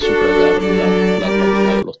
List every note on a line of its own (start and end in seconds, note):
0.00 1.19 D4
0.00 0.60 D4
0.00 0.59 F#4
0.00 0.60 A4
0.59 1.21 F#3
0.59 1.20 A4
0.59 1.83 D5
1.22 1.83 G3
1.22 1.83 G4
1.22 1.83 A#4